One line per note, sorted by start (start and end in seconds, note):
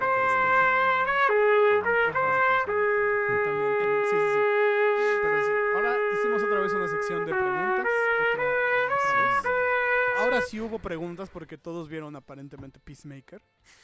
0.00 1.06 C5
1.06 1.29 C#5
1.29 1.82 G#4
1.84 2.11 A#4
2.13 2.66 C5
2.67 7.30 G#4
7.30 7.83 F#4
7.83 8.37 A#4
8.37 8.88 B4
8.88 9.41 C#5
9.44 10.50 B4